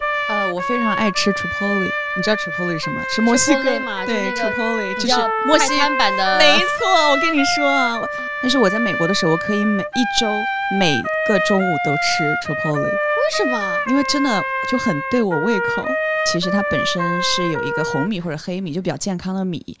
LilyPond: \new Staff \with { instrumentName = "trumpet" } { \time 4/4 \tempo 4 = 106 d''4 cis''4 d''2~ | d''4 c''2 b'4~ | b'4 a'4 c''4 d''4 | e''4 f''4 d''2~ |
d''4. g''2 dis''8~ | dis''8 f''4. dis''8 d''4 dis''8 | d''8 c''2~ c''8 ais'4 | dis''4 d''4 c''4 ais'4 | }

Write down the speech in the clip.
呃，我非常爱吃 Chipotle。你知道 Chipotle 是什么？是墨西哥吗？对，Chipotle 就是墨西哥版的。没错，我跟你说啊，但是我在美国的时候，我可以每一周每个中午都吃 Chipotle。为什么？因为真的就很对我胃口。其实它本身是有一个红米或者黑米，就比较健康的米，